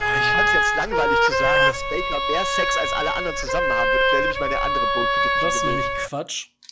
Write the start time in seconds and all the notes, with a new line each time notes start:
0.00 G#4
0.90 A#4
1.30 C5
1.72 C#5
3.47 C5
4.34 C#5